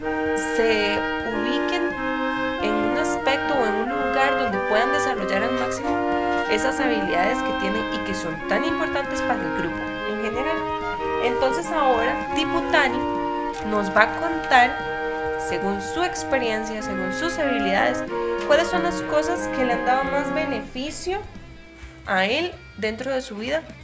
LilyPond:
<<
  \new Staff \with { instrumentName = "flute" } { \time 4/4 \tempo 4 = 93 g''2 gis''2 | f''4 g''4 f''4 g''4 | dis''4 f''4 g''2 | gis''1 |
ais''2 gis''2 | ais''4 g''2.~ | g''2 gis''4 f''8 dis''8 | cis''2 c''4 cis''4 | }
  \new Staff \with { instrumentName = "oboe" } { \time 4/4 ais'2. c''4~ | c''8 ais'4. c''4 d''4 | c''4 ais'2 c''4~ | c''4 cis''4 c''8 ais'8 c''4 |
cis''8 dis''16 f''16 dis''8 ais'8 c''4 cis''8 b'8 | ais'1~ | ais'2 gis'2 | ais'2 gis'2 | }
  \new Staff \with { instrumentName = "clarinet" } { \time 4/4 dis'2 f'4 dis'4 | f'4 dis'8 g'8 gis'4 g'4~ | g'4 f'4 dis'2~ | dis'4 f'4 dis'4. gis'8~ |
gis'4 g'4 dis'4 f'4~ | f'4 dis'2.~ | dis'2. cis'8 dis'8 | f'4 dis'2 cis'4 | }
  \new Staff \with { instrumentName = "bassoon" } { \time 4/4 dis4 dis'4 d'4 c'4 | d'4 dis'4 c'4 b4 | c'4 d'4 dis'8 d'8 c'4 | gis4 cis'4 c'4 gis4 |
dis'4 dis4 gis4 cis'4 | d'4 dis'2 dis4~ | dis4 dis'4 c'4 cis'8 c'8 | ais8 gis8 fis8 dis8 gis8 fis16 gis16 f4 | }
>>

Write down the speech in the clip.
se ubiquen en un aspecto o en un lugar donde puedan desarrollar al máximo esas habilidades que tienen y que son tan importantes para el grupo en general. Entonces ahora Tiputani nos va a contar, según su experiencia, según sus habilidades, cuáles son las cosas que le han dado más beneficio a él dentro de su vida